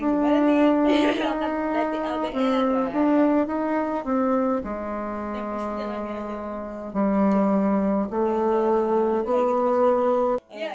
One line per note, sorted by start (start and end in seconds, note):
0.00 1.15 D4
1.16 2.31 D#4
2.32 2.90 C4
2.93 3.47 D4
3.47 4.04 D#4
4.04 4.62 C4
4.63 6.93 G#3
6.93 8.08 G3
8.10 9.24 A3
9.24 10.38 B3